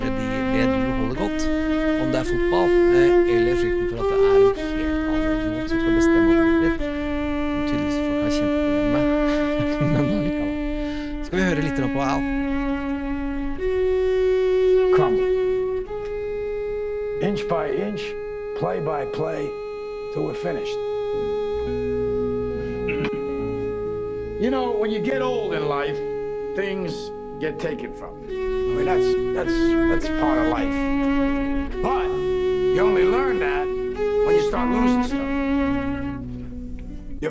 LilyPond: \new Staff \with { instrumentName = "viola" } { \time 4/4 \tempo 4 = 53 c'4 dis'4 f'4. g'8 | dis'4 e'4 d'2~ | d'2 cis'2 | fis'2 gis'2~ |
gis'1~ | gis'1~ | gis'4 fis'4 e'8 dis'8 cis'4 | fis'2 gis'8 b8 cis'4 | }